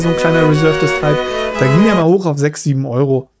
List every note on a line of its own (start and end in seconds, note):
0.00 0.54 B3
0.00 1.52 F#4
0.00 0.53 B4
0.00 0.50 D#5
0.52 1.01 A#3
0.52 1.03 C#5
0.52 1.01 F#5
1.01 1.26 B3
1.01 2.02 B4
1.01 1.52 D#5
1.28 1.53 A3
1.53 2.02 G#3
1.53 2.02 G#4
1.53 1.78 E5
1.78 2.02 D#5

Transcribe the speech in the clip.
so ein kleiner Reserved Type. Da ging der mal hoch auf 6, 7 Euro.